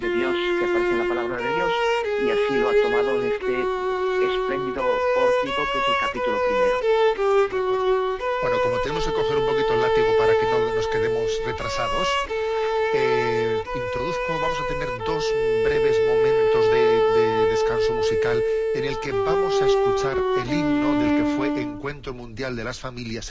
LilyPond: \new Staff \with { instrumentName = "violin" } { \time 4/4 \tempo 4 = 88 f'2 ais'4 gis'4~ | gis'4 fis'2 b'4 | cis''4 b'4 a'8 g'8 fis'4 | b'4 a'2.~ |
a'4 cis''4 a'2 | b'2 a'2~ | a'1 | g'4. fis'8 d'2 | }